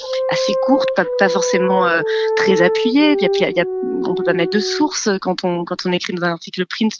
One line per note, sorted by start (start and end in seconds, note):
0.00 0.98 C5
1.01 1.97 B4
1.97 2.96 A4
2.98 3.47 G4
3.47 4.94 F#4